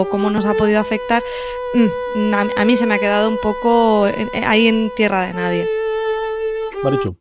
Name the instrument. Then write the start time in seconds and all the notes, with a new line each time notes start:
violin
0.00 G4
0.35 A4
0.74 B4
5.31 A4
6.73 G4